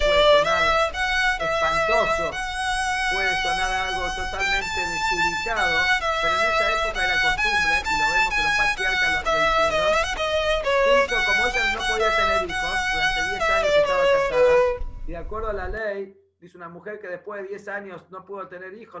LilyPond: \new Staff \with { instrumentName = "violin" } { \time 4/4 \tempo 4 = 130 d''4 e''4 fis''4 e''4~ | e''4 fis''2.~ | fis''4. g''8 a''2 | fis''4 e''2 fis''4 |
gis''4 a''4 gis''4 fis''4 | e''4 dis''8 e''16 fis''16 dis''4 cis''4 | fis''4 g''8 fis''8 e''4 fis''4~ | fis''4 e''8 d''8 cis''4 b'4 | }